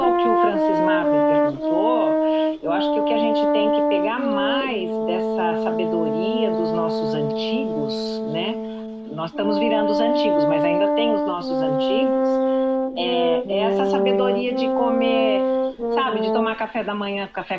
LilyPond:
\new Staff \with { instrumentName = "horn" } { \time 4/4 \tempo 4 = 116 f'4 dis'4 d'4 dis'4~ | dis'4 d'2. | cis'4 a2.~ | a1~ |
a2 d'2~ | d'2 c'2~ | c'4 b4 g2 | c'2~ c'8 ais8 a4 | }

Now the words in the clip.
ao que o Francis Mar me perguntou, eu acho que o que a gente tem que pegar mais dessa sabedoria dos nossos antigos, né? Nós estamos virando os antigos, mas ainda tem os nossos antigos. É, é essa sabedoria de comer sabe, de tomar café da manhã, café